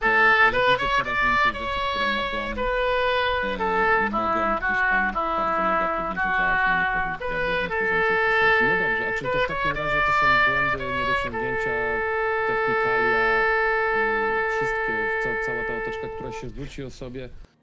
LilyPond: \new Staff \with { instrumentName = "oboe" } { \time 4/4 \tempo 4 = 117 a'4 b'8 cis''8 d''4 cis''4~ | cis''4 b'2 a'4 | e'4 fis'4 e'2 | fis'2 b'4 a'4~ |
a'2 b'8 cis''8 d''4~ | d''4 cis''4 a'2~ | a'1~ | a'1 | }